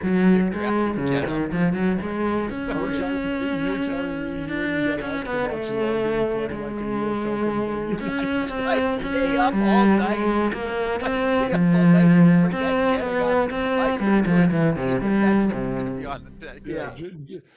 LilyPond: \new Staff \with { instrumentName = "cello" } { \time 4/4 \tempo 4 = 120 fis4 gis4 cis8 dis8 f8 fis8 | gis4 cis'2.~ | cis'4 d'4 cis'8 b8 a4~ | a4 gis2. |
cis'4 c'4 cis'4 g4 | gis4 ais4 c'4 f4~ | f4 c'4 b4 c'4 | g8 f8 e8 c8 g4 c4 | }